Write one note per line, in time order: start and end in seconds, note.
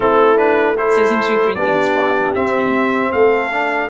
0.00 1.55 A3
0.00 0.36 C4
0.00 0.77 E4
0.00 0.37 A4
0.36 0.75 D4
0.36 0.76 B4
0.77 1.55 E4
0.77 1.56 A4
0.77 1.55 C5
1.55 2.33 B3
1.55 2.36 D4
1.55 3.12 G4
1.55 2.32 D5
2.35 3.12 C4
2.35 3.51 C4
2.35 3.12 E5
3.12 3.89 A3
3.12 3.89 A4
3.12 3.89 F5
3.51 3.89 D4